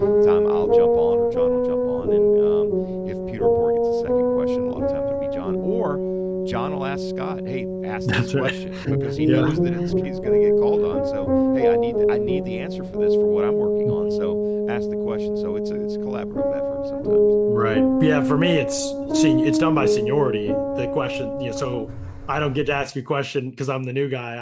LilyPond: \new Staff \with { instrumentName = "tuba" } { \time 4/4 \tempo 4 = 88 gis4 ais4 b4 gis4 | fis4 ais4 b4 cis'4 | fis1~ | fis4 cis8 dis8 f8 fis8 gis4 |
cis'8 c'8 ais8 gis8 fis4 gis4~ | gis1 | cis'4 gis4 c'4 cis'4 | dis'4 gis4 cis'2 | }